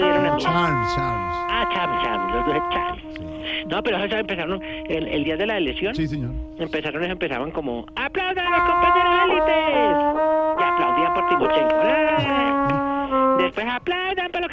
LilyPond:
\new Staff \with { instrumentName = "trombone" } { \time 4/4 \tempo 4 = 142 d'4 f'2.~ | f'2. dis'4~ | dis'1~ | dis'1~ |
dis'1 | f'2 dis'4 d'4 | dis'4 f'2 dis'4~ | dis'4 cis'2 c'4 | }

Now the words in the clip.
dieron a No, mí. Charms, Charms. Ah, Cham, Cham, los dos es Cham. No, pero eso empezaron, el, el día de la elección, Sí, señor. empezaron, empezaban como, ¡aplaudan a los compañeros élites! Y aplaudían por Timochenko. Después aplaudan por los